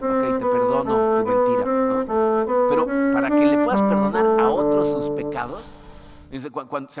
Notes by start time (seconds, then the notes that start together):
0.00 C4
0.40 B3
0.85 A3
1.24 B3
1.63 C4
2.07 A3
2.46 B3
2.85 C#4
3.28 D4
3.70 G3
4.11 A3
4.53 D3